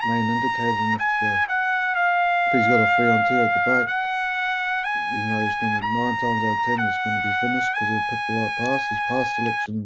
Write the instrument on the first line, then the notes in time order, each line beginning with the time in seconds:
trumpet
0.00 A#5
0.98 G#5
1.48 F#5
1.94 F5
3.87 F#5
4.83 G#5
5.82 A#5
6.77 F#5
7.73 G#5